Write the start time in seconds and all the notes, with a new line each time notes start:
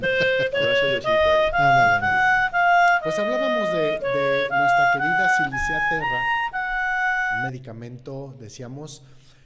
0.02 C5
0.52 C#5
1.03 D#5
1.52 F5
2.00 F#5
2.52 F5
3.00 D#5
4.01 C#5
4.50 F5
4.98 F#5
5.51 G#5
6.00 A#5
6.52 F#5